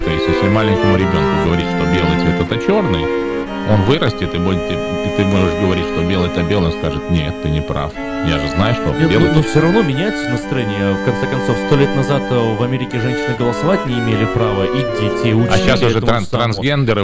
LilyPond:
<<
  \new Staff \with { instrumentName = "violin" } { \time 4/4 \tempo 4 = 121 c''4. d''8 e''4 f''4~ | f''4 ais'2 dis''4~ | dis''1~ | dis''1 |
e''2 fis''4 g''4 | fis''4 g''2.~ | g''2 fis''4 e''4 | fis''8 e''8 d''2 cis''4 | }
  \new Staff \with { instrumentName = "violin" } { \time 4/4 g'4 a'4 ais'4 a'4~ | a'4 f'2 ais'4 | gis'1~ | gis'1 |
a'1~ | a'4 b'2.~ | b'2 a'4 b'4 | fis'2 f'4 fis'4 | }
  \new Staff \with { instrumentName = "viola" } { \time 4/4 e'4. f'8 g'4 c'4~ | c'4 cis'2. | c'1~ | c'1 |
cis'2 d'4 e'4 | d'1~ | d'1 | cis'4 fis4 gis4 ais4 | }
  \new Staff \with { instrumentName = "cello" } { \time 4/4 c'8 b8 a4 g4 f4~ | f4 ais4. gis8 g4 | gis1~ | gis1 |
cis'4 a4 d'4 cis'4 | d'4 g2.~ | g2 d'4 gis4 | ais4 b4 b,4 fis4 | }
>>